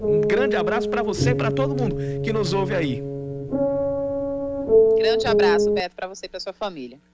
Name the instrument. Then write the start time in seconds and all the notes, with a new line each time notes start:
tuba
0.00 G#3
1.20 C#3
3.51 C#4
4.67 A3
5.25 G#3